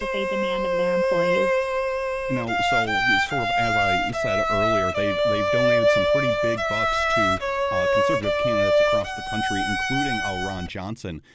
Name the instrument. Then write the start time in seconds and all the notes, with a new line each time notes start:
violin
0.00 C5
2.47 F5
2.87 G5
3.30 F5
4.13 E5
4.94 D5
6.57 E5
7.40 C#5
8.23 D5
9.04 F#5